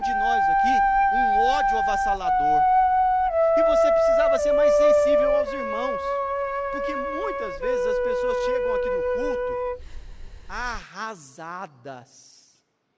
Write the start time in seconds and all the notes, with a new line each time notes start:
0.00 G5
2.20 F#5
3.28 E5
4.37 D5
5.44 C#5
7.60 B4